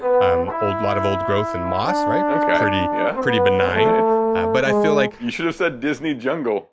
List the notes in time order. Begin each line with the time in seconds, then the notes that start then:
0.00 B3
0.50 E4
1.84 D4
3.14 C4
3.23 B3
3.74 A3
4.64 G#3